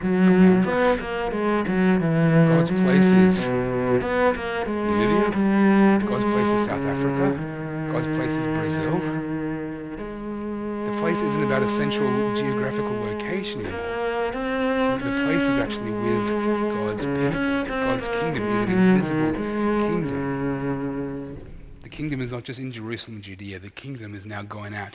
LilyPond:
\new Staff \with { instrumentName = "cello" } { \time 4/4 \tempo 4 = 90 fis4 b8 ais8 gis8 fis8 e4 | fis4 b,4 b8 ais8 gis4 | g4 gis4 cis4 dis4~ | dis2. gis4~ |
gis1~ | gis8 ais4 c'4 cis'4 gis8~ | gis4. cis8 cis'8 c'8 ais8 gis8 | fis8 dis8 gis4 cis2 | }